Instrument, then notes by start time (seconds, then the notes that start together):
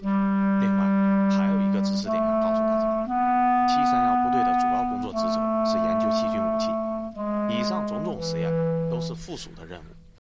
clarinet
0.00 G3
2.04 A3
3.06 B3
5.10 A3
7.12 G#3
8.13 E3